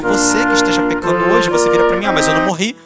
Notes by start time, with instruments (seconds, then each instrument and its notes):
0.00 bassoon A#2, clarinet D4, oboe F4, flute A#4
1.01 bassoon F3, clarinet F4, oboe A4, flute C5
1.50 bassoon A#3, oboe A#4, flute D5
2.00 bassoon C4, clarinet D#4, oboe G4, flute D#5